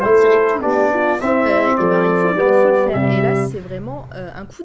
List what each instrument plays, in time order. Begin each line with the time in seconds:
0.00 tuba A3, trombone E4, horn A4, trumpet C5
0.60 tuba B3, trombone D4, horn G4, trumpet D5
0.92 horn F4
1.20 trombone C4, tuba C4, horn E4, trumpet E5
1.76 tuba F3, horn A4, trumpet D5
2.34 tuba G3, trombone B3, horn G4
2.91 tuba C3, trombone G3, trumpet E5